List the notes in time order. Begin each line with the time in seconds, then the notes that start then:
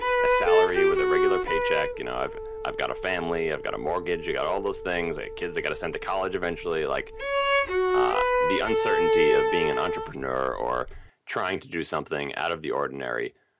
0.00 B4
0.45 A4
0.74 G4
0.95 F#4
1.46 B4
1.93 A4
7.20 C#5
7.68 F#4
8.13 B4
8.65 A4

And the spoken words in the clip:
a salary with a regular paycheck. You know, I've I've got a family, I've got a mortgage, I got all those things. I kids I got to send to college eventually. Like uh, the uncertainty of being an entrepreneur or trying to do something out of the ordinary